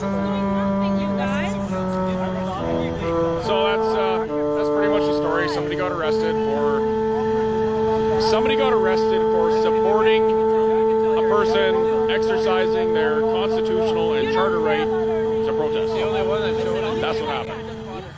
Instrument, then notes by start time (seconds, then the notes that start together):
bassoon
0.00 G3
1.69 F#3
2.56 E2
3.00 E3
3.42 A3
4.26 D3
6.00 A3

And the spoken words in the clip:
was doing nothing, you guys. So that's uh, that's pretty much the story. Somebody got arrested for somebody got arrested for supporting a person exercising their constitutional and charter right to protest. That's what happened.